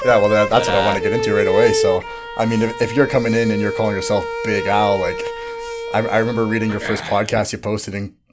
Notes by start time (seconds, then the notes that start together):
0.00 C5
0.51 A#4
1.00 A4
2.01 A#4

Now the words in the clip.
Yeah, well, that, that's but, what uh, I want to get into right away. So, I mean, if, if you're coming in and you're calling yourself Big Al, like, I, I remember reading your first podcast you posted, and